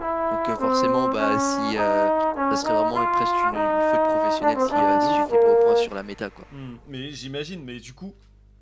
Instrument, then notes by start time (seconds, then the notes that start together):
trombone
0.00 E4
0.58 C4
1.16 C#4
1.77 D#4
2.35 C#4
2.63 D#4
2.94 F4
3.54 D#4
4.41 D4
4.54 C4
4.70 D4
5.29 A#3